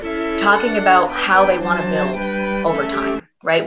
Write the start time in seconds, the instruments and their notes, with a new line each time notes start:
0.00 cello C#4, viola E4, violin A4 E5
0.52 viola D4, cello D4, violin F#5
1.06 cello B3, violin B4 G5
1.61 cello F#3, violin C5 A5
2.12 cello G3, violin B4 G5
2.66 cello A3, viola C#4, violin A4 E5
2.91 violin G4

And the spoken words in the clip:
talking about how they want to build over time right?